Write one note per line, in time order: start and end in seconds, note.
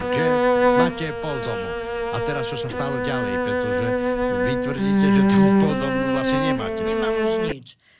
0.00 0.88 B3
0.88 2.70 A#3
2.72 4.76 B3
4.77 5.68 G3
5.68 6.58 C4
6.58 7.49 A3